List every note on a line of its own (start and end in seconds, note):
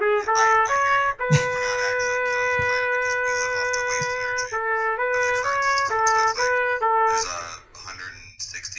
0.00 0.23 G#4
0.26 0.68 A4
0.68 1.14 C#5
1.19 4.51 B4
4.51 4.98 A4
4.98 5.43 B4
5.43 5.90 C#5
5.90 6.36 A4
6.37 6.81 B4
6.81 7.27 A4